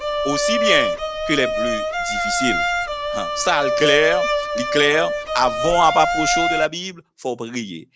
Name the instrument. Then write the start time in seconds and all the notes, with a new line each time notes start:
violin
0.00 D5
0.97 D#5
1.92 F5
2.87 D5
5.26 D#5
5.73 F5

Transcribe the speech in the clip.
aussi bien que les plus difficiles. Hein, Ça, le clair, le clair, avant à approcher de la Bible, faut prier.